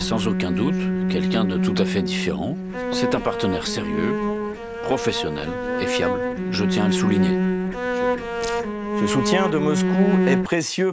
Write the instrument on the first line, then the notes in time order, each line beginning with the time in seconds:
cello
0.00 F#3
2.73 B3
3.17 A#3
3.65 G#3
4.55 A#3
5.45 B3
6.36 F#3
7.73 B3
8.18 A#3
8.63 G#3
9.53 F#3